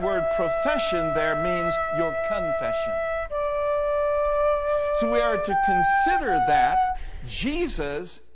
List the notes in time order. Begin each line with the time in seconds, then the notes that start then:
0.00 E5
3.30 D5
5.48 G5
6.24 F#5